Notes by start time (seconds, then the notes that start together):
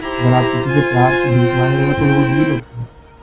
0.00 E4 G4 C5 A#5
0.63 F4 G#5
1.28 C4 G5
1.96 E4